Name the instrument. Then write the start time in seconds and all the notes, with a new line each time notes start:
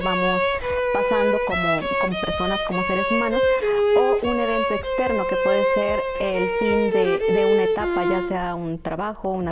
violin
0.00 C#5
0.61 B4
1.49 E5
1.80 C#5
2.11 D#5
2.71 C#5
3.31 C5
3.61 G#4
4.24 C#5
4.83 C5
6.32 A#4
6.91 A4
7.04 G4
7.19 A4
7.79 F4